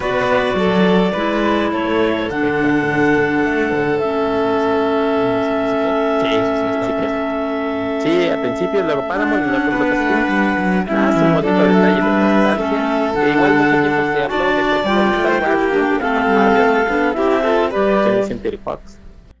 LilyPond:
<<
  \new Staff \with { instrumentName = "clarinet" } { \time 4/4 \tempo 4 = 105 d''2. cis''4 | fis''2. e''4~ | e''1~ | e''1 |
fis''2. e''4 | d''8 e''2~ e''8 fis''4~ | fis''4 a''4 g''2 | f''2 e''4 d''4 | }
  \new Staff \with { instrumentName = "violin" } { \time 4/4 b'4 a'4 b'4 a'4~ | a'1~ | a'1~ | a'1~ |
a'4 b'2 e'4 | a'4 b'4 a'2~ | a'4 d''4.~ d''16 c''16 g'4 | a'2 g'8 a'8 b'4 | }
  \new Staff \with { instrumentName = "clarinet" } { \time 4/4 fis'2 e'2 | d'2. cis'4~ | cis'1~ | cis'1 |
d'2. cis'4 | d'2 cis'4 d'4~ | d'4 fis'4 f'4 e'8 d'8 | c'4. d'8 e'8 f'8 g'4 | }
  \new Staff \with { instrumentName = "cello" } { \time 4/4 b4 fis4 gis4 a4 | d2 a8 d8 a4~ | a1~ | a1 |
d'8 cis'8 b8 a8 g8 fis8 g8 e8 | fis4 g4 a4 d4~ | d4 d'4 g8 a8 ais4 | a8 g8 a8 b8 c'4 g4 | }
>>